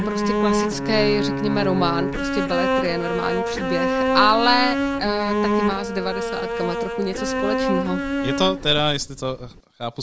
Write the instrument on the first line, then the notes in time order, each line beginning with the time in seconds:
cello
0.00 G#3
0.71 C#3
2.15 C#4
2.49 C4
2.85 A#3
3.59 C4
4.30 C#4
5.02 G#3
5.71 A#3
7.16 C4
7.85 C#4